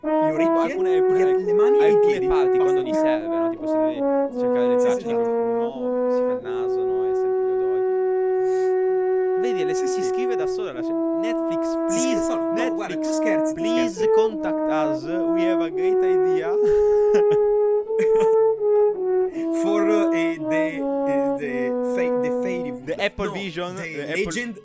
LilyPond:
\new Staff \with { instrumentName = "horn" } { \time 4/4 \tempo 4 = 84 dis'8 e'8 fis'4 gis'4 fis'4 | dis'8 e'8 dis'8 cis'8 b4 ais4 | b4 fis'2.~ | fis'2. e'4~ |
e'2 dis'4 e'8 a'8 | dis'4 e'4 fis'4 gis'4~ | gis'4 a'4 gis'8 fis'8 e'4~ | e'8 dis'8 cis'4 b2 | }